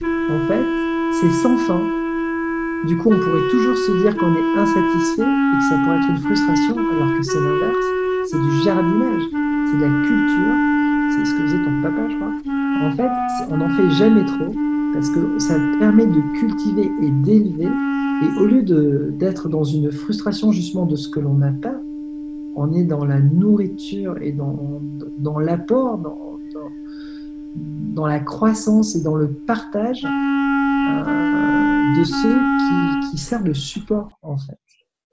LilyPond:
\new Staff \with { instrumentName = "clarinet" } { \time 4/4 \tempo 4 = 58 e'2. fis'4 | e'4 cis'4 d'8 e'8 fis'4 | e'4 d'2. | cis'8 b8 cis'4 d'2~ |
d'4 cis'4 d'2~ | d'1~ | d'1~ | d'4 cis'4 d'4 cis'4 | }